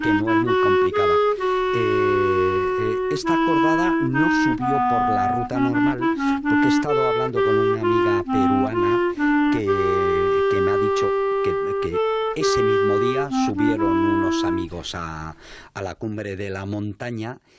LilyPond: \new Staff \with { instrumentName = "clarinet" } { \time 4/4 \tempo 4 = 131 dis'8 e'8 fis'4 gis'4 fis'4~ | fis'2. e'4~ | e'4 dis'4 b2 | cis'8 d'8 e'8 cis'8 d'4 a'4 |
g'4 f'4 c'4 f'4 | d'4 g'2.~ | g'2 a'4 g'4~ | g'4 c'8 d'8 e'2 | }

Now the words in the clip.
que no es muy complicada. Eh, esta acordada no subió por la ruta normal, porque he estado hablando con una amiga peruana que, que me ha dicho que, que ese mismo día subieron unos amigos a, a, la cumbre de la montaña